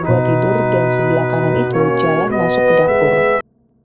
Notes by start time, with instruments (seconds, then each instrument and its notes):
0.00 trombone D#4, horn F#4, trumpet B4
0.07 tuba B2
1.72 tuba A#3, trombone C#4, trumpet C#5
2.29 trombone B3, tuba B3, trumpet D#5
2.86 tuba G#3, horn G#4, trumpet E5